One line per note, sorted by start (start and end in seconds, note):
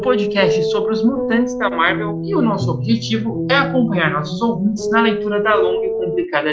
0.00 0.37 G#3
0.38 1.11 A3
1.14 1.85 B3
1.85 2.58 E3
2.59 3.31 B2
3.31 4.04 E3
4.04 4.77 F#3
4.78 5.51 G#3
5.51 6.24 A3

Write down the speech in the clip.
podcast sobre os mutantes da Marvel e o nosso objetivo é acompanhar nossos ouvintes na leitura da longa e complicada